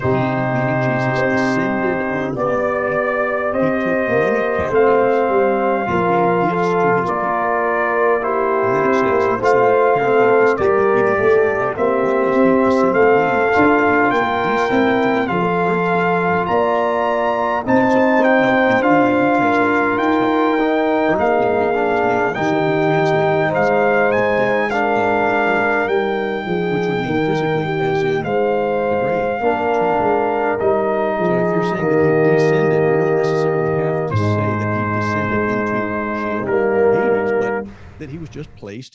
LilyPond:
<<
  \new Staff \with { instrumentName = "trumpet" } { \time 4/4 \tempo 4 = 51 c''2 d''4 dis''4 | f''2 d''4 c''4 | f''4 d''4 e''4 f''4 | g''4 f''4 ais''4 a''8 g''8 |
f''4 g''4 f''4 g''4 | f''8 gis''8 f''4 g''2 | f''2 dis''2~ | dis''4 c''2 ais'4 | }
  \new Staff \with { instrumentName = "horn" } { \time 4/4 g'2 d''4 c''4~ | c''4 ais'8 a'8 ais'4 g'4 | c''8 a'8 ais'8 a'8 g'4 a'4 | ais'4 a'4 d''4 c''4~ |
c''8 ais'4. gis'4 g'4 | c''4 ais'4. gis'8 ais'8 g'8 | c''4 ais'4. gis'8 g'4~ | g'4 dis'2. | }
  \new Staff \with { instrumentName = "trombone" } { \time 4/4 dis'2 g'2 | c'4 f'2 e'4 | f'8 c'8 g'4 c'4. f'8~ | f'8 e'8 f'2 dis'4 |
f'4. dis'4 d'8 dis'4~ | dis'4 d'4 dis'2~ | dis'4 d'4 dis'4 ais4~ | ais4 gis2 ais4 | }
  \new Staff \with { instrumentName = "tuba" } { \time 4/4 c4 c'4 b4 c'8 ais8 | a8 g8 f4 ais4. c'16 ais16 | a4 g8 a8 ais8 c'8 a8 d'8 | ais8 c'8 f4 ais4 c'4 |
d'4 dis'4 ais4 dis4 | gis2 g8 f8 dis4 | gis4 ais8 gis8 g8 f8 dis4~ | dis4 gis,4 gis4 g4 | }
>>